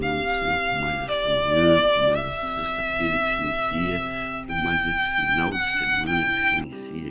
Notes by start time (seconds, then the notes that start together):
0.01 F5
1.08 D5
2.14 E5
4.48 G5
5.51 F#5
6.06 G5